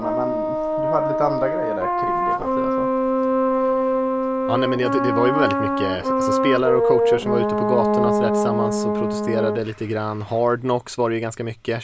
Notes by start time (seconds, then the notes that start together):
0.00 D#4
1.79 F4
2.42 C4
4.79 C#4
6.01 C4
6.61 A#3
7.21 G#3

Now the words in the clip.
Men, men du hade lite andra grejer där kring det Mattias va? Ja, nej, men det, det, var ju väldigt mycket alltså, spelare och coacher som var ute på gatorna så där tillsammans och protesterade lite grann. Hard Knocks var det ju ganska mycket.